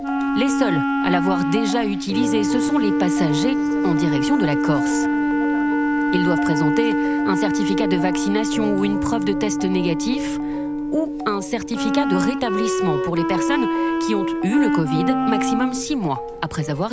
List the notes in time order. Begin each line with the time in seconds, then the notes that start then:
0.00 C#4
2.07 D4
11.72 C#4
12.42 F#4
13.12 E4
14.48 D4
14.81 C4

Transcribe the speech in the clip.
Les seuls à l'avoir déjà utilisé, ce sont les passagers en direction de la Corse. Ils doivent présenter un certificat de vaccination ou une preuve de test négatif ou un certificat de rétablissement pour les personnes qui ont eu le Covid maximum six mois après avoir